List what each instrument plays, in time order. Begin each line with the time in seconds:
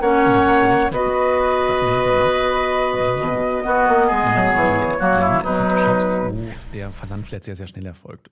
0.00 bassoon A#3, clarinet C#4, oboe C#5, flute F#5
0.91 bassoon B3, clarinet F#4, oboe B4, flute D#5
3.19 bassoon B2
3.62 clarinet B3, bassoon B3, oboe F#4
3.88 bassoon A#3
4.06 bassoon G#3, oboe G#4
4.35 bassoon F#3
4.52 bassoon E3, flute C#5
4.98 bassoon F#3, clarinet A#3, oboe F#4
5.20 oboe E4
5.42 bassoon B2, clarinet F#3, oboe D#4, flute B4